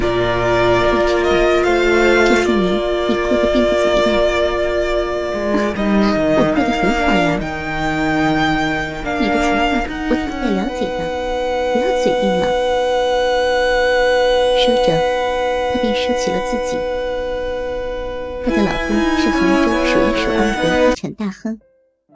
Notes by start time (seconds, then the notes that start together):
0.00 A#2 F4 A#4 D5
0.84 A#3
1.23 D#5
1.63 A3 C5 F5
2.44 A#3 A#4 D5
5.33 G#3
5.74 G3 D#4 D#5
6.16 D#3
6.55 A#3 F5
6.98 D4
7.38 D#3 D#4 G5
9.03 A#3 D4 F5
9.84 D#4 F#5
10.29 C#4
10.68 B3 B4
18.47 E4 G#5
18.93 D#4
19.32 C#4 C#5
19.71 B3
20.14 A3 F#5
20.54 B3 D#4 B4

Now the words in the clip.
我知道。这些年你过得并不怎么样，我过得很好呀。你的情况我大概了解的，不要嘴硬了。说着，她便说起了自己。她的老公是杭州数一数二的地产大亨，